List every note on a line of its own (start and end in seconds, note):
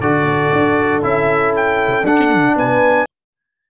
0.00 0.51 D3
0.00 1.02 F#4
0.00 2.54 A4
0.00 1.02 D5
0.52 1.03 D4
1.02 2.03 C#4
1.02 2.03 E4
1.02 1.54 E5
1.55 2.06 G5
2.03 2.54 D4
2.03 3.06 D4
2.03 2.56 F#5
2.55 3.06 B3
2.55 3.06 B4
2.55 3.06 G#5